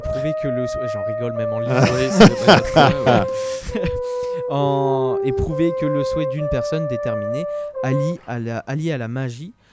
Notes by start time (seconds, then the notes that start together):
0.00 D#5
1.35 D5
2.28 C5
3.68 B4
4.58 G4
5.49 C5
6.38 D5
7.74 C5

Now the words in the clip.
prouver que le... J'en rigole même en lisant. En... et prouver que le souhait d'une personne déterminée, alliée à la, à la magie,